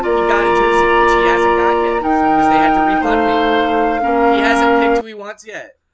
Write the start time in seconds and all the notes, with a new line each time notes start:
0.00 A#3 F4 D5 A#5
2.00 D#4 A#4 G5
3.00 A3 C5 F5
4.01 A#3 C#4 A#4